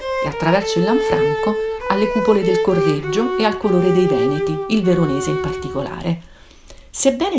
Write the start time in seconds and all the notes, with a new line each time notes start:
0.00 C5
0.31 A#4
0.60 A4
1.79 B4
2.40 A4
2.68 G4
3.03 F#4
3.61 G4
4.81 F#4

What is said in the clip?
e attraverso il Lanfranco alle cupole del Correggio e al colore dei Veneti, il veronese in particolare. Sebbene